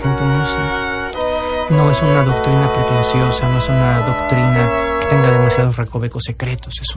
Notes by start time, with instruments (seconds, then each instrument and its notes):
0.00 trombone C#4, bassoon F#4, oboe A#4, violin F#5
1.13 bassoon B3, trombone D#4, oboe B4, violin D#5
1.70 trombone E4, violin C#5
2.27 bassoon A3, trombone F#4, violin D#5
3.37 bassoon G#3, trombone E4, violin E5
3.99 trombone D4
4.53 bassoon A#3, trombone C#4, oboe C#5
5.10 trombone B3